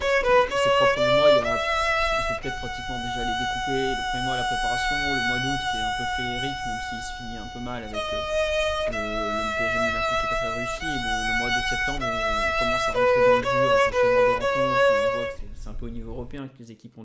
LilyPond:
\new Staff \with { instrumentName = "violin" } { \time 4/4 \tempo 4 = 125 cis''8 b'8 cis''4 d''4 e''4~ | e''4 fis''2.~ | fis''1~ | fis''1~ |
fis''8 dis''2 e''4.~ | e''2~ e''8 fis''4.~ | fis''4 e''2 b'4 | cis''4 b'4 cis''2 | }